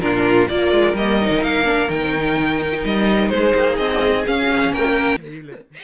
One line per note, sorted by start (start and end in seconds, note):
0.00 0.47 A#2
0.00 0.48 D4
0.00 0.49 F4
0.00 0.47 A#4
0.48 0.71 A#3
0.48 0.97 F4
0.48 3.33 A#4
0.48 0.95 D5
0.71 0.93 G#3
0.93 1.29 G3
0.93 1.21 A#3
0.93 1.43 D#5
1.21 1.64 D#4
1.29 1.41 D#3
1.41 1.88 A#3
1.41 1.89 F5
1.64 1.88 D4
1.88 2.83 D#3
1.88 4.25 D#4
1.88 2.84 G5
2.84 3.30 G3
2.84 3.28 D#5
3.28 3.53 G#3
3.28 4.73 G#4
3.28 3.76 C5
3.55 3.78 A#3
3.77 4.25 C4
3.77 4.24 D#5
4.26 5.17 C#4
4.26 4.72 C#4
4.26 4.73 F5
4.72 5.17 A#3
4.72 5.17 A#4
4.72 5.17 G5